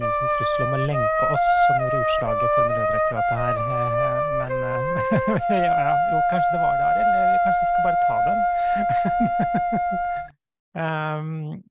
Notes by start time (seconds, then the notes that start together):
0.00 D5
0.90 D#5
1.34 F5
1.78 D#5
2.26 D5
2.68 D#5
3.15 F5
3.36 D#5
3.56 D5
4.48 C5
5.37 F5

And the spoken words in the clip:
min sin trussel om å lenke oss som gjorde utslaget for Miljødirektoratet her, uh, men ja, jo, kanskje det var det, Arild. Kanskje vi skal bare ta den? Um,